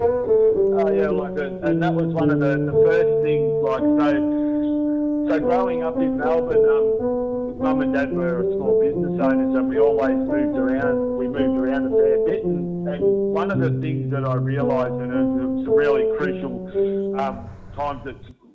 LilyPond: \new Staff \with { instrumentName = "tuba" } { \time 4/4 \tempo 4 = 111 b8 a8 g4 fis4 e4 | d4 a2 d'4~ | d'2 b4 c'8 b8 | a4 b4 c'4 f8 g8 |
a8 f8 c'4 a8 c'8 d'8 c'8 | b4 c'4 a4 f4 | g4 c2 b4 | c'4 a4 fis4 g4 | }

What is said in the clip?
Oh yeah, like, a, uh, and that was one of the, the first things. Like, so so growing up in Melbourne, um, mum and dad were small business owners, and we always moved around. We moved around a fair bit, and, and one of the things that I realised, and it was some really crucial um, times that